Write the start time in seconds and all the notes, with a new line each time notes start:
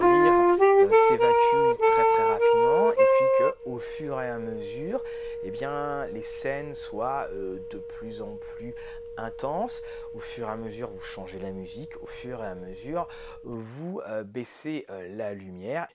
0.00 F4
0.57 G4
0.89 A4
1.17 A#4
1.78 A4
2.37 A#4
2.96 C5
3.53 A#4